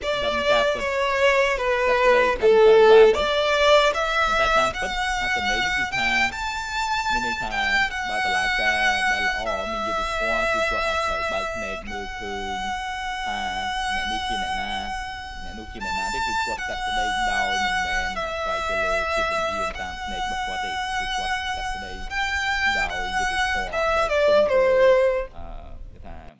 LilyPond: \new Staff \with { instrumentName = "violin" } { \time 4/4 \tempo 4 = 76 d''4 cis''4 b'4 a'4 | d''4 e''4 fis''4. g''8 | a''4. g''8 fis''2 | e''2. fis''4~ |
fis''1 | a''4 fis''2 e''4~ | e''4 fis''2. | g''4 fis''4 e''8 d''8 c''4 | }